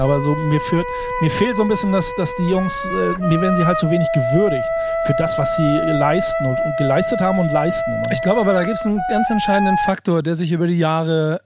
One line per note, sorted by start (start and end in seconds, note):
0.03 2.53 B4
2.53 3.17 C#5
3.19 3.82 D#5
3.82 8.92 E5
8.95 9.26 F#5
9.26 9.90 G#5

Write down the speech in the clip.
Aber so mir fehlt, mir fehlt so ein bisschen, dass, dass die Jungs, äh, mir werden sie halt so wenig gewürdigt für das, was sie leisten und, und geleistet haben und leisten immer. Noch. Ich glaube aber, da gibt es einen ganz entscheidenden Faktor, der sich über die Jahre